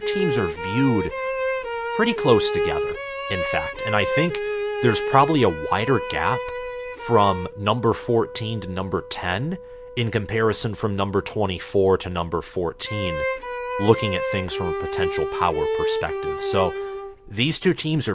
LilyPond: \new Staff \with { instrumentName = "violin" } { \time 4/4 \tempo 4 = 112 gis'4 ais'4 c''4 ais'4 | gis'4. cis''4. c''4 | gis'2 b'2~ | b'4 ais'4 b'2~ |
b'1~ | b'1 | c''4 b'4 c''4 g'4~ | g'4 a'4 g'2 | }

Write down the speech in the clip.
teams are viewed pretty close together, in fact. And I think there's probably a wider gap from number 14 to number 10 in comparison from number 24 to number 14, looking at things from a potential power perspective. So these two teams are